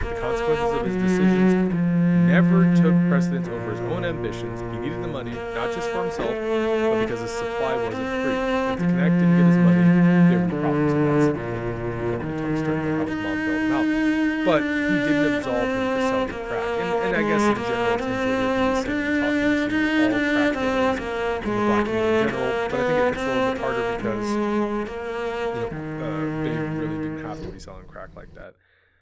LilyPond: \new Staff \with { instrumentName = "cello" } { \time 4/4 \tempo 4 = 70 ais4 fis4 f2 | ais,2~ ais,16 ais4 a8.~ | a16 ais4 c'4 f4.~ f16~ | f16 d4 ais,4 dis4 dis'8.~ |
dis'4 d'4 c'4 ais4 | gis8 ais8 c'4 d'4 dis'8 d'8 | c'8 ais8 gis8 a8 ais8 b8 c'8 ais8 | gis4 ais4 dis2 | }